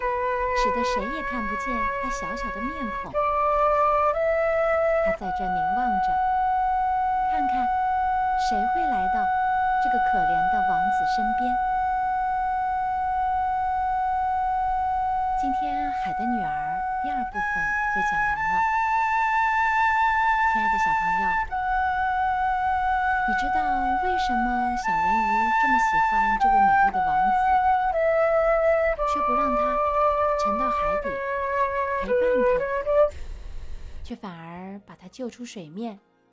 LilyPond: \new Staff \with { instrumentName = "flute" } { \time 4/4 \tempo 4 = 58 b'4 cis''2 d''4 | e''4 fis''2.~ | fis''1~ | fis''1~ |
fis''8. gis''4 a''2~ a''16~ | a''8. fis''2.~ fis''16 | a''4. g''8 fis''4 e''4 | d''2 cis''4 b'8 cis''16 d''16 | }